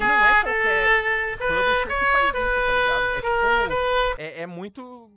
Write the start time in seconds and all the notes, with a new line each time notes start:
0.00 G#4
0.44 A4
1.40 B4
1.88 C#5
2.33 B4
3.22 A#4
3.69 B4